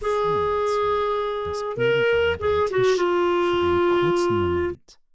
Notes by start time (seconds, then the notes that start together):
0.01 G#4
1.76 A#4
2.39 G#4
2.70 F#4
2.96 F4